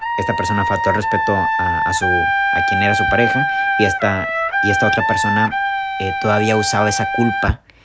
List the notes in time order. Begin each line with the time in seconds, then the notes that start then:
0.00 A#5
1.00 A5
2.00 G5
4.00 E5
4.51 G5
4.98 A5
5.50 G5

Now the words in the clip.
esta persona faltó al respeto a, su, a quien era su pareja y esta, y esta otra persona eh, todavía usaba esa culpa